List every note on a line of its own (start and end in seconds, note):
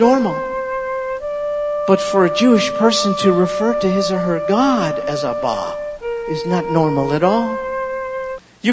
0.00 1.19 C5
1.19 5.99 D5
6.01 7.21 A#4
7.23 8.38 C5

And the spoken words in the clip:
normal. But for a Jewish person to refer to his or her God as Abba is not normal at all. You